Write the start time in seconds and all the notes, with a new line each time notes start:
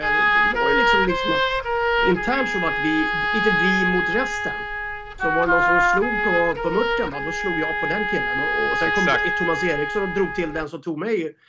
0.01 G#4
0.55 A#4
1.08 C5
1.64 A#4
2.14 G#4
5.19 F#4
5.46 F4
6.00 G#4
6.55 A#4
7.12 G#4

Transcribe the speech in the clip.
Eh, det var ju liksom, liksom att internt så vart vi lite vi mot resten. Så var det någon som slog på, på murten, va? då slog jag på den killen. Och, och sen Exakt. kom Thomas Eriksson och drog till den som tog mig.